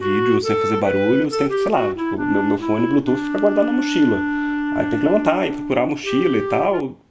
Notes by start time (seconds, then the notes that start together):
0.00 F#4
0.41 A4
0.83 B4
1.30 A4
1.49 G4
1.72 F#4
1.95 E4
2.16 D4
2.58 E4
3.02 D4
6.03 G4
6.70 F4